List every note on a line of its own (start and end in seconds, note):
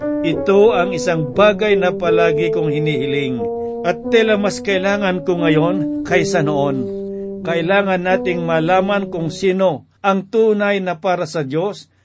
0.00 0.33 D4
0.34 0.66 C#4
0.66 1.33 B3
1.35 1.68 F#3
1.68 2.02 G3
2.04 3.37 A3
3.37 4.03 A#3
4.03 4.70 B3
4.70 5.37 C#4
5.37 6.04 D4
6.08 7.42 G3
7.42 8.09 F#3
8.09 8.75 B3
8.75 9.42 F#3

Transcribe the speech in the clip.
ito ang isang bagay na palagi kong hinihiling. At tela mas kailangan ko ngayon kaysa noon. Kailangan nating malaman kung sino ang tunay na para sa Diyos